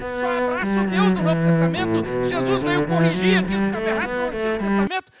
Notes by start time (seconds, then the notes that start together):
0.00 B3
0.61 G3
0.88 F#3
1.19 E3
1.75 A2
2.05 B2
2.32 C3
2.61 D3
2.87 E3
3.14 F#3
3.47 G3
3.73 A3
4.04 B3
4.32 A3
4.59 G3